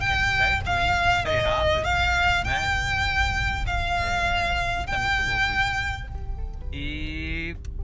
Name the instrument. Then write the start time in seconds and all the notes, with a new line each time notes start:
violin
0.00 G5
0.65 F5
1.25 D#5
1.84 F5
2.44 G5
3.66 F5
4.86 G5